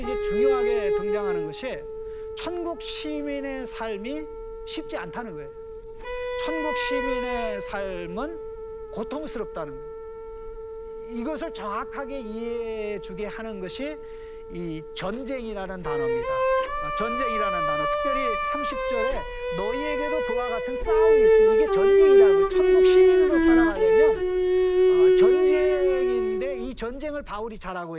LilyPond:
\new Staff \with { instrumentName = "viola" } { \time 4/4 \tempo 4 = 72 gis'2 a'2~ | a'2.~ a'16 b'8.~ | b'4~ b'16 a'2~ a'8.~ | a'1~ |
a'2. ais'8 c''8 | d''2~ d''8 c''8 b'4~ | b'4 a'4 g'4 fis'4 | e'8 a'8 fis'2. | }